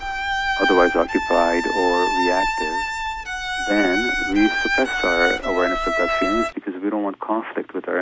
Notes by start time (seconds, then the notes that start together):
0.00 G5
1.08 A5
3.25 F#5
4.35 G5
4.84 F#5
5.42 E5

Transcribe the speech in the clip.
otherwise occupied, or reactive, then we suppress our awareness of gut feelings because we don't want conflict with our